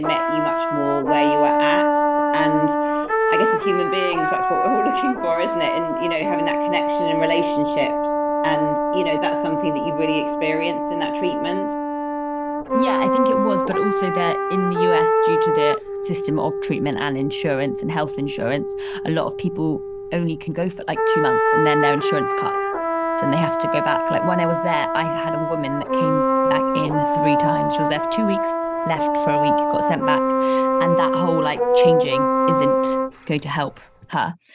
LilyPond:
\new Staff \with { instrumentName = "trombone" } { \time 4/4 \tempo 4 = 58 e'4 d'2 a'8 g'8 | fis'4 e'4 d'2~ | d'1~ | d'16 c'4 g'4 a'4 g'8.~ |
g'1~ | g'16 a'4 g'8. e'2~ | e'4 c'4 d'4 e'4 | d'4 c'4. b8 c'4 | }